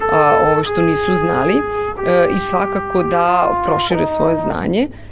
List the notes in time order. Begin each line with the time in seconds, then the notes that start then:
0.00 A4
0.65 G#4
1.97 G4
3.25 F4
3.92 D#4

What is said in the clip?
ovo što nisu znali e, i svakako da prošire svoje znanje.